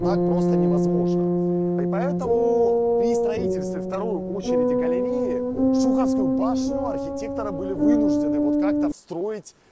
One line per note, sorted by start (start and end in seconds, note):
0.00 2.22 F3
2.25 3.36 A#3
3.36 4.44 F#3
4.44 5.55 B3
5.56 6.66 C4
6.66 7.77 C#4
7.78 8.89 D4